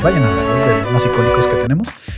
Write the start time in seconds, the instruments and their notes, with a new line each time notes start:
0.00 cello A3, viola C#4, violin C#5 F#5
0.46 violin E5
0.83 cello B3, viola F#4, violin B4 D5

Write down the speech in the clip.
vayan a verlo, es de los más icónicos que tenemos.